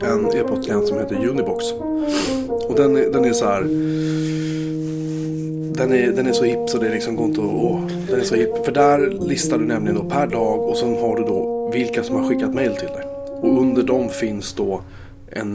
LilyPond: \new Staff \with { instrumentName = "tuba" } { \time 4/4 \tempo 4 = 134 gis8 ais8 c'8 gis8 cis'8 c'8 ais4 | dis'8 d'8 c'8 ais8 a4 ais4 | dis1~ | dis4 g4 ais2 |
dis4 f4 g8 a8 ais8 a8 | g8 f8 dis4 f4 ais4~ | ais2. c'4 | cis'2 c'4 cis'4 | }